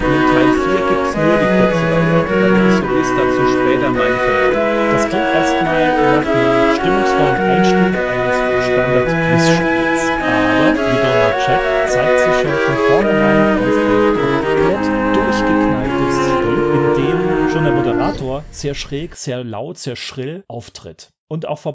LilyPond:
<<
  \new Staff \with { instrumentName = "flute" } { \time 4/4 \tempo 4 = 106 b'4 cis''4 dis''4 cis''4~ | cis''4 b'2 dis''4 | e''4 fis''2 e''4 | fis''2 dis''2 |
gis''2. e''4 | fis''8 e''8 dis''4 cis''4 dis''4 | b'4 ais'4 gis'2~ | gis'4 ais'4 fis'4 f'4 | }
  \new Staff \with { instrumentName = "clarinet" } { \time 4/4 fis'2 b'2 | ais'4 fis'2 b'4~ | b'4 cis''4 b'8 a'8 gis'4 | fis'4 ais'4 b'2~ |
b'2 dis''4 cis''4~ | cis''4 b'4 ais'8 gis'8 ais'4 | gis'4. g'8 dis'2 | f'2~ f'8 dis'4 d'8 | }
  \new Staff \with { instrumentName = "cello" } { \time 4/4 dis'4 cis'4 gis'2 | fis'8 e'8 dis'2 fis'4 | e'2 dis'4 e'4 | cis'4 fis'2. |
e'2 dis'4 gis'4 | fis'2 g'8 gis'8 dis'4~ | dis'4 e'8 dis'16 cis'16 c'2 | cis'8 c'8 ais2. | }
  \new Staff \with { instrumentName = "cello" } { \time 4/4 b4 ais4 gis8 fis8 e4 | fis4 b,2 b8 ais8 | gis4 ais4 b4 cis'4 | ais4 fis4 b4 b,4 |
e4 e'4 c'4 cis'8 b8 | ais4 b4 e'4 g4 | gis4 cis8 dis8 gis,2 | cis4 d4 dis4 ais,4 | }
>>